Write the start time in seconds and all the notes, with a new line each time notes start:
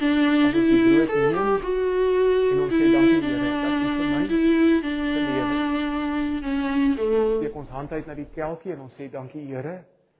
0.00 D4
0.53 E4
1.08 A4
1.33 G4
1.62 F#4
2.70 E4
3.21 D4
4.29 E4
4.82 D4
6.42 C#4
6.97 A3